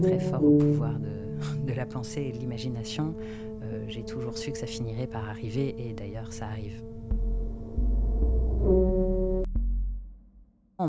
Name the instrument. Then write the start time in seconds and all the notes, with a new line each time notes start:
tuba
0.00 F#3
0.39 D3
0.77 A3
8.66 F#3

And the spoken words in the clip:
très fort au pouvoir de, de la pensée et de l'imagination, euh, j'ai toujours su que ça finirait par arriver, et d'ailleurs ça arrive. En